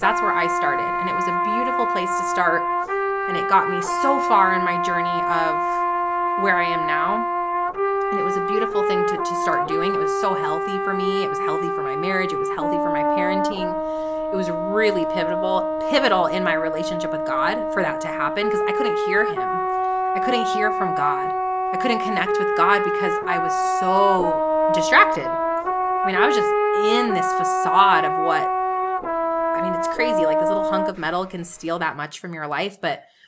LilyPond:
\new Staff \with { instrumentName = "trombone" } { \time 4/4 \tempo 4 = 62 f'2. g'4 | f'1 | g'4 gis'8 f'8 g'2~ | g'4 d'4 dis'2~ |
dis'2. gis'4 | fis'2. gis'4 | fis'4 dis'4 e'8 fis'8 gis'4 | fis'2 e'4 dis'4 | }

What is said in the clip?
That's where I started, and it was a beautiful place to start, and it got me so far in my journey of where I am now. And it was a beautiful thing to, to start doing. It was so healthy for me. It was healthy for my marriage. It was healthy for my parenting it was really pivotal pivotal in my relationship with God for that to happen because I couldn't hear him. I couldn't hear from God. I couldn't connect with God because I was so distracted. I mean, I was just in this facade of what I mean, it's crazy. Like this little hunk of metal can steal that much from your life, but